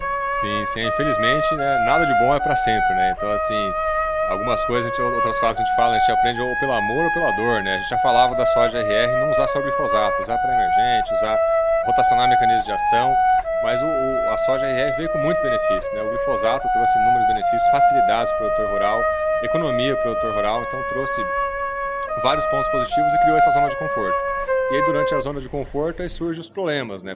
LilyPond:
\new Staff \with { instrumentName = "flute" } { \time 4/4 \tempo 4 = 76 cis''4 dis''4 f''4 fis''4 | dis''2 cis''4 fis''4 | gis''2 fis''8 e''8 dis''4 | cis''4 fis''4 e''4 fis''4 |
gis''8 fis''8 e''2 dis''4 | cis''4 fis''4 f''4 dis''4~ | dis''2 cis''2 | dis''4 f''4 cis''4 c''4 | }